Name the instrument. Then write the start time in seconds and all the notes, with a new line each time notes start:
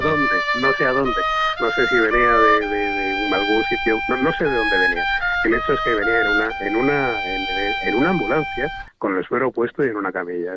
oboe
0.00 D5
1.04 D#5
1.56 F5
2.10 D5
2.60 G5
4.44 G#5
4.95 G5
5.20 F5
5.50 D#5
6.01 F5
6.48 G5